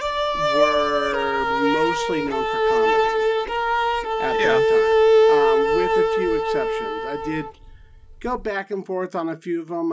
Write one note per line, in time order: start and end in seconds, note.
0.00 1.13 D5
1.13 2.28 A#4
2.30 3.46 A4
3.47 4.03 A#4
4.03 7.49 A4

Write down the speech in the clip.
were mostly known for comedy at yeah. that time, um, with a few exceptions. I did go back and forth on a few of them.